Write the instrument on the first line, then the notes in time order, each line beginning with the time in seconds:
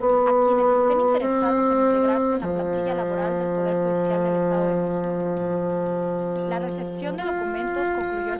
bassoon
0.00 B3
1.20 C4
2.41 F3
7.18 F4